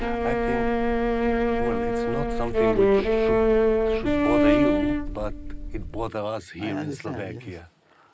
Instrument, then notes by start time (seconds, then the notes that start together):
viola
0.00 A#3
2.53 A3
2.76 G3
3.04 A3
4.04 D4